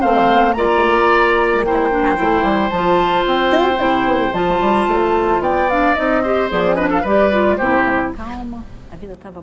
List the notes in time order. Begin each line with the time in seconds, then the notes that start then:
0.00 A3 C4 C5 F5
0.53 A#3 F4 D5 A#5
1.64 E4 C5 G5
1.90 D4
2.15 A3 E4
2.43 G3
2.70 F3 F4 A5
3.25 C4 G5
3.77 C3 E4
4.32 F3 F4 A5
4.60 G3
4.87 A3
5.39 B3 D5 G5
5.69 D4 F5
5.94 C4 D#4 D#5
6.22 G4 C5
6.49 F3 G#4 D5
6.74 D4 B4 D#5
6.89 A4 F5
7.01 G3 G4 B4 D5
7.31 F4
7.56 C3 E4 G4 C5